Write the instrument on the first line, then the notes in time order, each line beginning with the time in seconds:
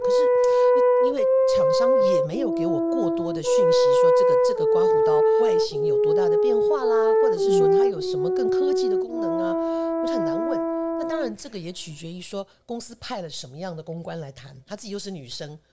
horn
0.00 B4
1.16 C5
2.31 E4
3.43 B4
4.55 A4
5.71 G#4
6.80 A4
7.36 G4
7.95 F#4
9.08 E4